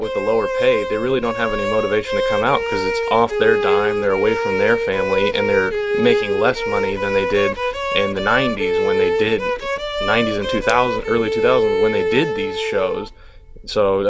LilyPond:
\new Staff \with { instrumentName = "violin" } { \time 4/4 \tempo 4 = 147 c''2. cis''4~ | cis''4 c''4 ais'2 | gis'2 ais'2 | b'4 ais'4 gis'2 |
ais'4 b'4 cis''8 b'8 cis''4 | d''4 a'2 b'8 cis''8 | d''4. c''8 b'4 a'4~ | a'1 | }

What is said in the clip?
with the lower pay, they really don't have any motivation to come out because it's off their dime. They're away from their family and they're making less money than they did in the 90s when they did 90s and 2000, early 2000s when they did these shows. So,